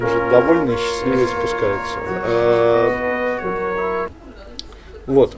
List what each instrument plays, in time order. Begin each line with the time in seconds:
0.00 tuba A#3, trombone C#4, horn F4, trumpet A#4
0.67 trombone F4, horn A#4, trumpet C#5
1.01 tuba B3
1.35 tuba A#3
2.04 tuba F#3, trombone F#4
2.71 tuba B3, horn B4, trumpet D#5
3.38 tuba F#3, horn A#4, trumpet C#5
3.77 trombone E4